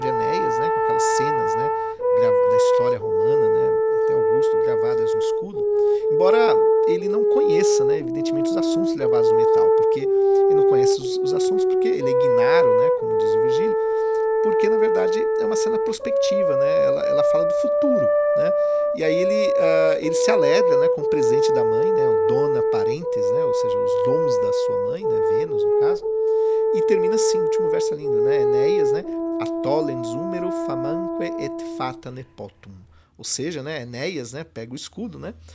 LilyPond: \new Staff \with { instrumentName = "horn" } { \time 4/4 \tempo 4 = 60 a'2 b'4 a'4~ | a'4. gis'8 a'4 gis'4 | e'4 a'4 g'4 fis'4 | b'4 a'2. |
cis''4 d''2 cis''4 | b'4 a'2 b'4~ | b'4 a'8 gis'8 a'2 | gis'4 e'2. | }